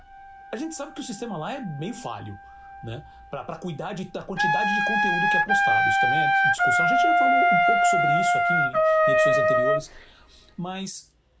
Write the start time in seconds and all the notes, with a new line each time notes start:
0.00 G5
4.36 G#5
5.48 G5
6.58 F5
8.73 D#5